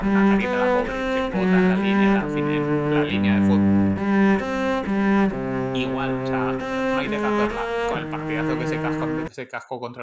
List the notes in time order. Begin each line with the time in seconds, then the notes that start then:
0.01 G3
0.41 B3
0.87 C4
1.33 F#3
1.76 G3
2.21 D3
3.10 G2
3.96 G3
4.39 C4
4.86 G3
5.31 C3
6.60 C4
7.06 G#3
7.50 A#3
7.94 D#3